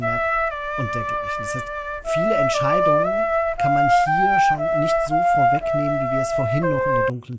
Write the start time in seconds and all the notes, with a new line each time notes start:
0.01 E5
0.50 D5
2.04 E5
2.53 D5
3.03 E5
3.57 F5
4.05 G5
4.57 E5
5.09 F5
5.60 E5
6.61 C5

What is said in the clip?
Map und dergleichen. Das heißt, viele Entscheidungen kann man hier schon nicht so vorwegnehmen, wie wir es vorhin noch in der dunklen